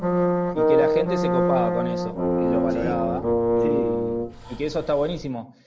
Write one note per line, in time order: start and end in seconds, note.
0.00 0.54 F3
0.54 1.04 D#3
1.04 2.11 F3
2.14 3.21 F2
3.21 4.28 A#2